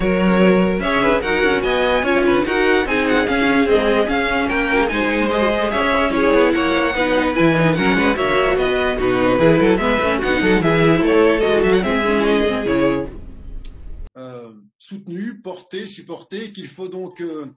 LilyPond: <<
  \new Staff \with { instrumentName = "violin" } { \time 4/4 \tempo 4 = 147 cis''2 e''4 fis''4 | gis''2 fis''4 gis''8 fis''8 | f''4 dis''4 f''4 g''4 | gis''4 dis''4 e''4 cis''4 |
fis''2 gis''4 fis''4 | e''4 dis''4 b'2 | e''4 fis''4 e''4 cis''4 | dis''8 e''16 fis''16 e''4 dis''4 cis''4 | }
  \new Staff \with { instrumentName = "violin" } { \time 4/4 ais'2 cis''8 b'8 ais'4 | dis''4 cis''8 b'8 ais'4 gis'4~ | gis'2. ais'4 | c''2 cis''4 gis'4 |
cis''4 b'2 ais'8 b'8 | cis''4 b'4 fis'4 gis'8 a'8 | b'4 fis'8 a'8 gis'4 a'4~ | a'4 gis'2. | }
  \new Staff \with { instrumentName = "viola" } { \time 4/4 fis'2 gis'4 fis'4~ | fis'4 f'4 fis'4 dis'4 | cis'4 gis4 cis'2 | dis'4 gis'2 e'4~ |
e'4 dis'4 e'8 dis'8 cis'4 | fis'2 dis'4 e'4 | b8 cis'8 dis'4 e'2 | fis'4 c'8 cis'4 c'8 e'4 | }
  \new Staff \with { instrumentName = "cello" } { \time 4/4 fis2 cis'4 dis'8 cis'8 | b4 cis'4 dis'4 c'4 | cis'4 c'4 cis'4 ais4 | gis2 cis'4. b8 |
ais4 b4 e4 fis8 gis8 | ais4 b4 b,4 e8 fis8 | gis8 a8 b8 fis8 e4 a4 | gis8 fis8 gis2 cis4 | }
>>